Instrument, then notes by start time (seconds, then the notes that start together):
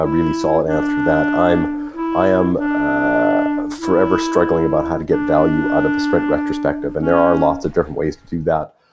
clarinet
0.00 E4
0.65 D4
1.93 E4
2.55 D4
3.78 E4
5.08 D4
6.97 C#4